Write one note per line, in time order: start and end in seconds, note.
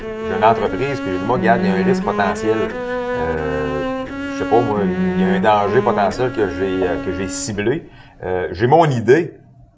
0.00 0.66 A3
0.66 1.34 C#4
1.34 2.02 F#3
2.02 2.36 G#3
2.36 2.70 A3
2.71 3.38 B3
3.38 4.06 C4
4.09 4.75 C#4
4.75 5.43 F#3
5.43 6.11 G#3
6.14 7.50 C#4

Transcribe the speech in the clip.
j'ai une entreprise, puis je dis, moi, regarde, il y a un risque potentiel. Euh, je sais pas, moi, il y a un danger potentiel que j'ai euh, que j'ai ciblé. Euh, j'ai mon idée.